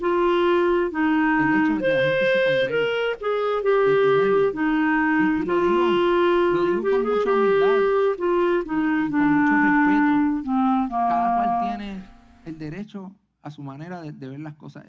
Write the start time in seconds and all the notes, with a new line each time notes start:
0.00 F4
0.91 D#4
1.80 C5
2.69 A#4
3.20 G#4
3.62 G4
4.52 D#4
5.45 F4
6.82 G4
7.03 G#4
7.24 G4
8.17 F4
8.65 D#4
9.09 D4
10.43 C4
10.88 A#3